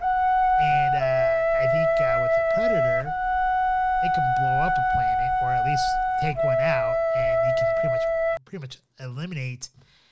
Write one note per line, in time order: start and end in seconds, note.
0.00 0.99 F#5
0.99 3.02 E5
3.04 6.34 F#5
6.35 8.37 E5